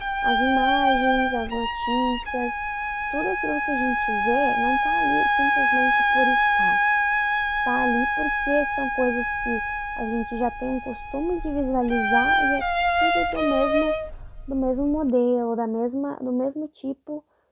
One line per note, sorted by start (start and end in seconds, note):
0.00 1.48 G5
1.49 2.24 A#5
2.25 11.88 G#5
11.89 12.60 G5
12.60 13.34 F5
13.35 14.09 D#5